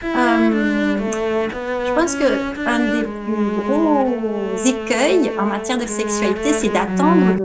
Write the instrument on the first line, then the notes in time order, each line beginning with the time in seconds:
cello
0.01 E4
0.52 D4
0.98 A3
1.53 B3
2.04 C#4
2.55 D4
3.05 G#3
4.06 A3
5.87 G#3
6.37 A3
6.63 G#3
6.87 F#3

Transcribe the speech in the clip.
je pense que un des plus gros écueils en matière de sexualité, c'est d'attendre de